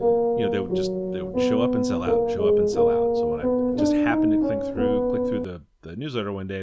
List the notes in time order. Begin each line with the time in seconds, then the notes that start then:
0.00 A#3
0.70 F#3
1.34 B3
2.06 A#3
2.38 G#3
2.75 A#3
3.42 B3
3.77 D4
4.09 D#4
4.41 C#4
4.77 B3